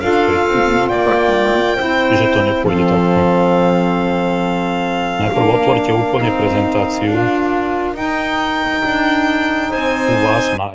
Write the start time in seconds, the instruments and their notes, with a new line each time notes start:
0.00 double bass D4, saxophone F4, clarinet A4, violin F5
0.47 double bass C4
0.88 double bass A#3, clarinet D5, violin G5
1.76 double bass C4, saxophone E4, clarinet C5
2.64 double bass F3, saxophone C4, clarinet A4, violin F5
5.30 double bass A#3, saxophone D4, clarinet A#4
6.17 double bass C4, saxophone D#4
7.06 double bass D4, saxophone F4
7.94 saxophone D#4, double bass D#4, violin G5
8.84 double bass D4
9.69 double bass C4, clarinet C5, violin G#5